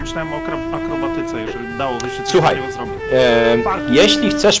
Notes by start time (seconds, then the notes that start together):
0.00 E4
1.48 G4
2.97 A4
3.72 D4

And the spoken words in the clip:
Myślałem o akro- akrobatyce, jeżeli dałoby się coś Słuchaj. takiego zrobić. E, jeśli chcesz